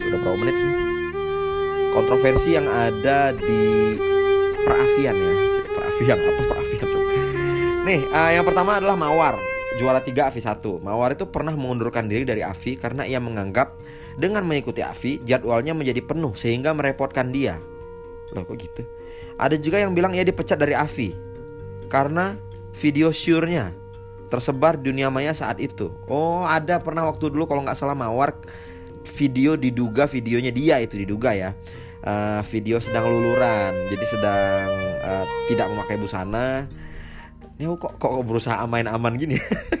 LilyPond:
\new Staff \with { instrumentName = "violin" } { \time 4/4 \tempo 4 = 53 f'4 g'2 gis'8 g'8 | gis'8 g'8 gis'4 g'8 f'8 g'4 | c''4 ais'2.~ | ais'1~ |
ais'1~ | ais'1~ | ais'1~ | ais'4 c''4 d''4 ais'4 | }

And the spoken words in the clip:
Udah berapa menit sih? Kontroversi yang ada di perafian ya. Perafian apa perafian coba. Nih, uh, yang pertama adalah Mawar, juara 3 Avi 1. Mawar itu pernah mengundurkan diri dari Avi karena ia menganggap dengan mengikuti Avi, jadwalnya menjadi penuh sehingga merepotkan dia. Loh kok gitu? Ada juga yang bilang ia dipecat dari Avi karena video syurnya tersebar dunia maya saat itu. Oh, ada pernah waktu dulu kalau nggak salah Mawar video diduga videonya dia itu diduga ya. Uh, video sedang luluran, jadi sedang uh, tidak memakai busana. Ini kok kok berusaha main aman gini?